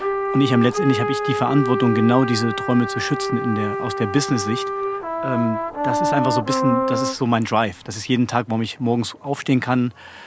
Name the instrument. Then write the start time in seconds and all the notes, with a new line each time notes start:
trombone
0.00 G4
0.73 G#4
1.45 G4
5.02 E4
5.74 D4
6.44 C4